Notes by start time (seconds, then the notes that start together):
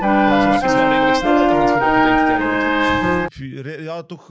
0.00 G3 D4 B4 G5
0.31 F5
0.60 C4 D#4 C5 G5
1.20 D4 F4 F5
1.51 A#4
1.77 D#4 G5
2.38 G#3 C5 G#5
3.00 F3